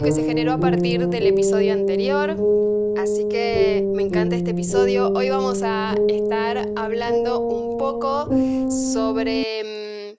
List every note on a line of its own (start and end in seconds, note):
0.00 0.56 D#3
0.59 1.18 F3
1.20 2.35 G3
2.35 3.53 G#3
3.53 4.10 G3
4.10 4.68 F3
4.71 5.88 G3
5.88 7.06 G#3
7.06 8.24 A#3
8.28 9.43 C4